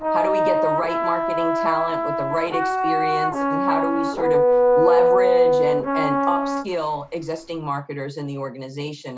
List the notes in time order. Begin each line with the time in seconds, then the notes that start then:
0.00 D#4
0.84 E4
2.52 F#4
3.33 C#4
4.20 B3
5.83 C#4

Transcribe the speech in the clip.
How do we get the right marketing talent with the right experience? And how do we sort of leverage and, and upskill existing marketers in the organization?